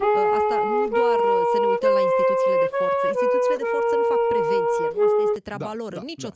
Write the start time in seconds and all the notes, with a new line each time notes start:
0.00 G#4
0.90 A#4
1.80 C5
2.70 C#5
3.13 B4
3.60 A#4
4.93 G#4